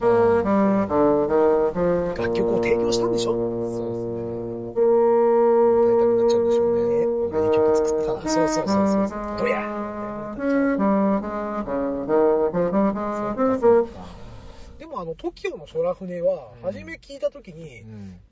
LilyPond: \new Staff \with { instrumentName = "bassoon" } { \time 4/4 \tempo 4 = 139 ais4 g4 d4 dis4 | f4 ais,2.~ | ais,2. ais4~ | ais1~ |
ais4 dis2 dis'4 | g4 gis2. | cis'4 g4 gis4 cis4 | dis4 f8 g8 gis4 c'8 ais8 | }